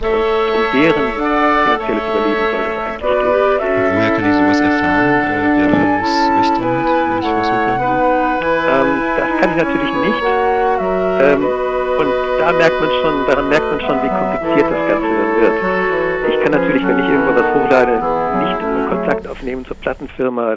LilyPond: <<
  \new Staff \with { instrumentName = "flute" } { \time 4/4 \tempo 4 = 100 e''2 fis''4 e''4~ | e''4 d''4 e''4 fis''4~ | fis''4. gis''8 a''4 gis''4 | fis''2 gis''2~ |
gis''4 fis''4 e''4 dis''4~ | dis''2. e''4~ | e''8 d''8 cis''2 b'4 | a'2 gis'4 fis'8 gis'16 a'16 | }
  \new Staff \with { instrumentName = "oboe" } { \time 4/4 cis''2 d''4 cis''4~ | cis''4 b'4 a'2~ | a'2. b'4 | cis''4 b'2. |
cis''2 ais'4 b'4~ | b'1 | a'8 gis'8 a'2~ a'8 gis'8 | fis'2 e'2 | }
  \new Staff \with { instrumentName = "clarinet" } { \time 4/4 a'1~ | a'4 fis'8 g'8 fis'8 e'8 d'4~ | d'2 e'2~ | e'4 dis'4 e'2~ |
e'4 fis'2.~ | fis'2. b4 | e'2 fis'4. cis'8~ | cis'4 b2 cis'8 a8 | }
  \new Staff \with { instrumentName = "bassoon" } { \time 4/4 a2 d'4 a4~ | a4 b4 cis'4 d'4 | d4 d'4 cis'4 b4 | a4 b4 e4 e'8 dis'8 |
cis'8 b8 ais4 fis4 b4~ | b2~ b8 a8 gis8 fis8 | e4 a4 fis8 e8 dis8 f8 | fis8 e8 dis8 b,8 e8 fis8 a8 fis8 | }
>>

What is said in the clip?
und um deren finanzielles Überleben soll das eigentlich gehen. Und woher kann ich sowas erfahren, äh, wer da das Recht dran hat, wenn ich was hochladen will? Ähm, das kann ich natürlich nicht. Ähm, und da merkt man schon, daran merkt man schon, wie kompliziert das Ganze dann wird. Ich kann natürlich, wenn ich irgendwo was hochlade, nicht Kontakt aufnehmen zur Plattenfirma,